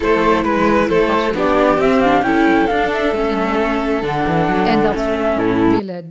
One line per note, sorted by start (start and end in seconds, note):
0.00 0.44 A3
0.00 1.33 E4
0.00 0.44 A4
0.00 0.43 C5
0.43 0.89 G#3
0.43 0.88 B4
0.88 1.34 A3
0.88 1.33 A4
0.88 1.34 C5
1.34 1.77 B3
1.34 1.79 D4
1.34 2.25 G4
1.34 1.80 D5
1.77 2.22 C4
1.77 2.04 C4
1.77 2.01 E5
2.01 2.24 D4
2.01 2.22 F5
2.22 2.66 C#4
2.22 2.68 E4
2.22 5.36 A4
2.22 2.67 G5
2.67 3.14 D4
2.67 3.15 D4
2.67 2.89 F5
2.92 4.04 E5
3.14 4.02 A3
3.14 4.02 C#4
4.02 4.25 D3
4.02 4.92 D4
4.02 4.94 F#5
4.27 4.48 E3
4.48 4.68 F#3
4.68 4.90 D3
4.92 5.36 A3
4.92 5.79 C#4
4.92 5.38 E5
5.36 5.79 A2
5.36 5.79 E4
5.36 5.79 A4